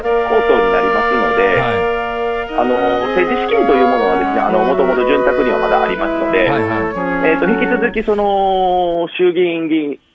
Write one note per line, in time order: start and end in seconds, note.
0.00 2.49 A#3
0.00 2.98 A#4
0.00 2.47 D5
0.00 2.50 F5
2.47 2.72 D#4
2.47 3.46 D#5
2.47 2.99 F#5
2.72 2.97 C#4
2.99 3.51 C4
2.99 3.99 G#4
2.99 3.24 G#5
3.25 3.49 F#5
3.46 3.71 C#4
3.46 4.45 C#5
3.46 3.98 F5
3.71 3.95 B3
3.96 4.20 A#3
3.96 4.46 C#4
3.96 4.72 F#5
4.23 4.47 G#3
4.46 4.96 F#3
4.46 5.95 F#4
4.46 4.73 B4
4.72 4.99 A#4
4.72 4.95 E5
4.95 5.46 B3
4.95 6.44 B4
4.95 5.94 D#5
5.46 5.95 A3
5.95 6.47 G#3
5.95 6.93 E4
5.95 6.45 E5
6.44 6.94 A3
6.44 6.94 A4
6.44 7.45 C#5
6.93 7.43 F3
6.93 7.92 C#4
6.93 7.42 G#4
7.42 7.94 F#3
7.42 7.92 F#4
7.42 7.95 A4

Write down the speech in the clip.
高等になりますので、はい、あの政治資金というものはですねもともと潤沢にはまだありますので、はいはい、えーと、引き続きその衆議院議員